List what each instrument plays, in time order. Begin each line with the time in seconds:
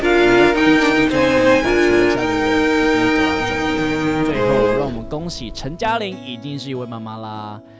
0.00 cello D4, viola F4, violin A#4 F5
0.53 viola D#4, cello D#4, violin G5
0.79 viola D4
0.96 viola D#4
1.09 cello C4, violin C5 G#5
1.63 cello D4, viola F4, violin A#4
2.16 viola D#4, cello D#4, violin G5
3.78 cello D#3
4.33 cello G#3, violin G#4 C5